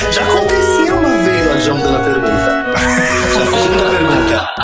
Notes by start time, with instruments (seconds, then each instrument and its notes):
0.00 tuba G#3, viola G#4, oboe B4, clarinet D#5
0.44 viola F#4, oboe A#4
0.87 tuba C#4, viola E4, oboe G#4, clarinet E5
1.32 tuba B3, viola D#4
1.74 tuba A#3, viola C#4, oboe F#4, clarinet F#5
2.21 clarinet E5
2.63 tuba B3, viola B3, clarinet D#5
3.08 viola F#4, oboe B4
3.52 tuba F#3, oboe A#4, clarinet C#5
3.95 viola E4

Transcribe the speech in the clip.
Já aconteceu uma vez, olha, já mudando a pergunta. Já fugindo da pergunta.